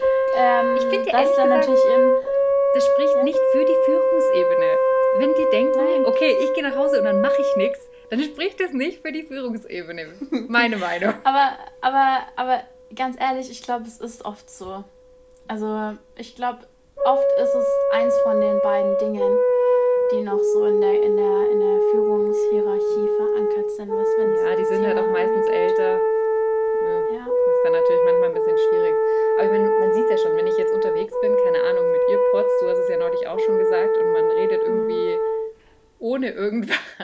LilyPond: \new Staff \with { instrumentName = "horn" } { \time 4/4 \tempo 4 = 54 c''4 cis''8 c''8 cis''4 c''4~ | c''2 cis''4 b'4~ | b'1~ | b'2.~ b'16 cis''8.~ |
cis''4~ cis''16 b'4 gis'4.~ gis'16~ | gis'4. a'2~ a'8~ | a'8 b'4 a'2~ a'8 | b'2 a'2 | }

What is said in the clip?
ähm, ich finde das dann gesagt, natürlich in das spricht ja? nicht für die Führungsebene. Wenn die denken, Nein. okay, ich gehe nach Hause und dann mache ich nichts, dann spricht das nicht für die Führungsebene. Meine Meinung. Aber, aber, aber ganz ehrlich, ich glaube, es ist oft so. Also ich glaube, oft ist es eins von den beiden Dingen, die noch so in der, in der, in der Führungshierarchie verankert sind. Was, ja, die sind ja halt doch meistens älter. Ja, ja. Ist dann natürlich manchmal ein bisschen schwierig. Aber ich meine, man sieht ja schon, wenn ich jetzt unterwegs bin, keine Ahnung, mit ihr Pots, du hast es ja neulich auch schon gesagt, und man redet irgendwie mhm. ohne irgendwas.